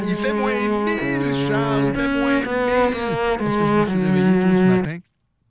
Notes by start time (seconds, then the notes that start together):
0.00 G#3
1.01 C#3
1.94 C#4
2.45 B3
2.92 A#3
3.39 G#3
3.87 F#3